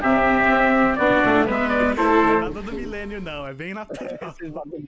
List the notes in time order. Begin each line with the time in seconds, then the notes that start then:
0.00 C3 C4 G4 E5
0.48 C4
0.95 B3 D4 F#4 D5
1.24 A3
1.46 G#3 B3 B4 E5
1.69 D5
1.96 A3 E4 A4 C5